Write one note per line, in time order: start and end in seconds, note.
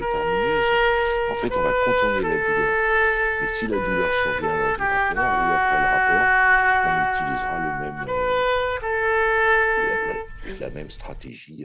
0.00 1.46 A#4
1.50 2.22 B4
2.22 3.68 A4
3.72 4.41 B4
4.41 4.78 A4
4.78 5.15 G4
5.15 8.07 F#4
8.07 8.80 B4
8.81 10.27 A4